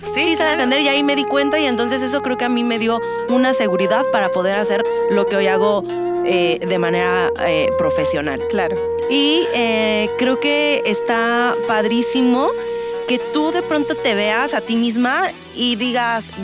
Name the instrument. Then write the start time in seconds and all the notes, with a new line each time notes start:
horn
0.02 G#4
2.88 A#4
3.28 C5
4.53 A#4
5.33 A4
5.77 F4
6.59 A#4
7.37 C5
8.24 A#4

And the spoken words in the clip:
Sí, sí sabes vender y ahí me di cuenta y entonces eso creo que a mí me dio una seguridad para poder hacer lo que hoy hago eh, de manera eh, profesional. Claro. Y eh, creo que está padrísimo que tú de pronto te veas a ti misma y digas,